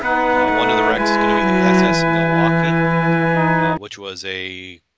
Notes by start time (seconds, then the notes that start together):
0.00 B3 D#4 B4 F#5
0.48 A3
0.94 G#3 E4 G#5
1.42 F#3
1.90 E3
3.32 D#4